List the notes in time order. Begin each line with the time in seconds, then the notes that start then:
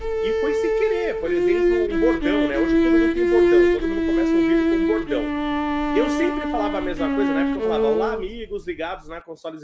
0.00 A4
1.25 F4
1.91 E4
2.21 D4
2.53 E4
3.16 F4
3.80 E4
5.06 D4
6.97 C#4
7.58 A3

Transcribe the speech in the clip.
E foi sem querer, por exemplo, um bordão, né? Hoje todo mundo tem bordão, todo mundo começa um vídeo com um bordão. Eu sempre falava a mesma coisa, na época eu falava, olá amigos ligados na Consoles